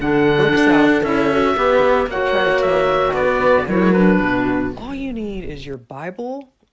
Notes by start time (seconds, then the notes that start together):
0.00 D3 D4 A4 F#5
0.55 D4
1.03 C#4 E4 E5
1.31 F#4
1.55 B3 G4 B4
2.06 A#3 F#4 C#5 F#5
2.61 E5
3.13 B3 B4 D5
3.67 F#3 E4 A#4 C#5
3.92 D4 B4
4.20 B2 F#4